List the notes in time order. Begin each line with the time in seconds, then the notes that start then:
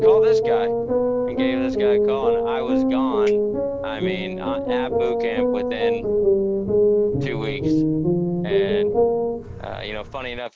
0.00 A3
0.42 A#3
0.88 B3
1.36 C4
1.74 G#3
2.22 A#3
2.67 C4
3.11 G#3
3.53 C#4
4.00 F#3
4.45 C#4
4.66 B3
4.90 A#3
5.35 B3
5.79 A#3
6.02 G#3
6.22 G3
6.67 G#3
7.13 C#3
7.61 D#3
8.03 F3
8.49 G3
8.67 G#3
8.93 A#3